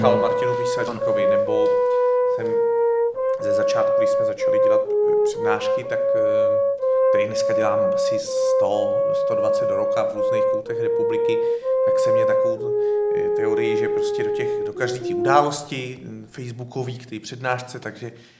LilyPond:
\new Staff \with { instrumentName = "horn" } { \time 4/4 \tempo 4 = 124 b'2 cis''4 b'4~ | b'4 ais'4. c''8 cis''4~ | cis''4 c''4 gis'4 ais'8 c''8 | cis''2 c''4 cis''4~ |
cis''4 c''4 cis''2~ | cis''4 c''4 ais'2 | c''2 gis'2~ | gis'2~ gis'8 fis'8 f'4 | }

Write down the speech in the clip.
Martinu Písaříkovi, nebo jsem ze začátku, když jsme začali dělat eh, přednášky, tak eh, který dneska dělám asi 100, 120 do roka v různých koutech republiky, tak jsem mě takovou teorii, že prostě do, těch, do každé té události facebookový, k té přednášce, takže